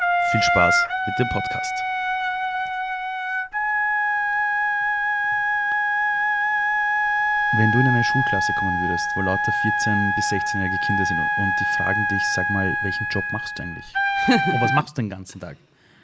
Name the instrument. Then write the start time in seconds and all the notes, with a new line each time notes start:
trumpet
0.00 F5
0.89 F#5
3.51 G#5
13.94 G5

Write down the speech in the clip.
viel Spaß mit dem Podcast. Wenn du in eine Schulklasse kommen würdest, wo lauter 14- bis 16-jährige Kinder sind und die fragen dich, sag mal, welchen Job machst du eigentlich? und was machst du den ganzen Tag?